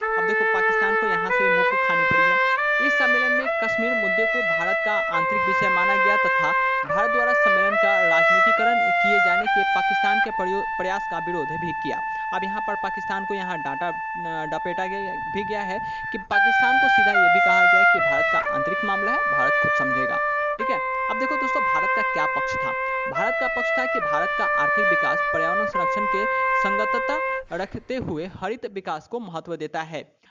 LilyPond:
\new Staff \with { instrumentName = "trumpet" } { \time 4/4 \tempo 4 = 70 a'4. b'8 c''4 d''4 | e''2 c''2 | d''4 e''4 f''4 g''4 | a''1~ |
a''2. g''4 | f''4 e''8 d''2~ d''8 | c''2. e''4 | d''2 c''2 | }